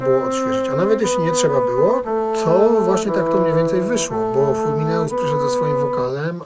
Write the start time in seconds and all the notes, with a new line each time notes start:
0.00 C4
1.02 B3
2.04 A3
3.05 E3
4.09 A3
5.08 B3